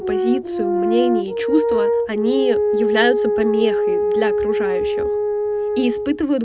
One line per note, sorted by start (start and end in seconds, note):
0.00 0.42 F#4
0.43 1.27 F4
1.27 2.09 A#4
2.09 6.26 G#4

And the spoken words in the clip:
позицию, мнение и чувства, они являются помехой для окружающих и испытывают